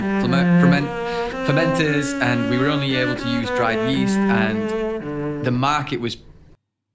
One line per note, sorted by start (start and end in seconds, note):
0.00 0.26 G3
0.26 0.78 F3
0.78 1.30 A#3
1.31 1.83 C4
1.84 2.90 C#4
2.91 3.17 D4
3.19 3.44 C#4
3.44 3.67 B3
3.67 3.93 A3
3.96 4.47 G3
4.47 5.00 A3
5.00 5.53 D3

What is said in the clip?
ferment, ferment, fermenters and we were only able to use dried yeast. And the market was,